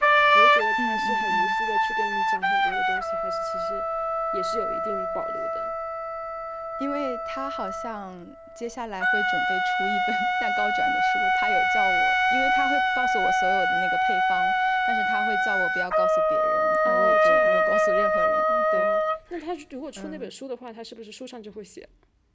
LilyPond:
\new Staff \with { instrumentName = "trumpet" } { \time 4/4 \tempo 4 = 100 d''4 a''2. | g''8 fis''8 e''2.~ | e''1~ | e''2. fis''4~ |
fis''1~ | fis''1~ | fis''2~ fis''8 dis''4.~ | dis''1 | }